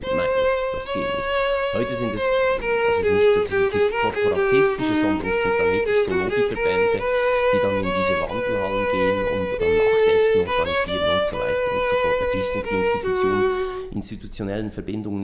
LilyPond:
\new Staff \with { instrumentName = "violin" } { \time 4/4 \tempo 4 = 138 c''2 cis''2~ | cis''4 c''4 ais'4 gis'4 | g'8 gis'8 ais'8 gis'8 g'4 dis'4 | ais'4. gis'8 fis'8 gis'8 ais'4 |
b'2 cis''4 b'4~ | b'2 a'2 | b'8 cis''8 d''4 b'2~ | b'4 ais'4 fis'2 | }